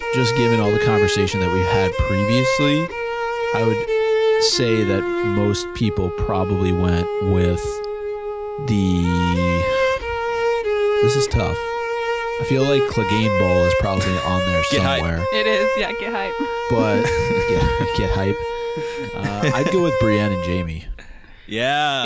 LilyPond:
\new Staff \with { instrumentName = "violin" } { \time 4/4 \tempo 4 = 93 ais'4 gis'4 ais'4 c''4~ | c''8 ais'4. a'4 f'4~ | f'4 gis'2.~ | gis'2 ais'8 c''4 ais'8~ |
ais'8 gis'4 ais'2 gis'8 | ais'8 c''4 cis''2 c''8~ | c''8 ais'2.~ ais'8~ | ais'2 c''2 | }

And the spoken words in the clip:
just given all the conversation that we've had previously, I would say that most people probably went with the man. This is tough. I feel like Clegane Bowl is probably on there Get hype. somewhere, it is. Yeah, get hype. but get get hype. Uh, I'd go with Brienne and Jaime. Yeah.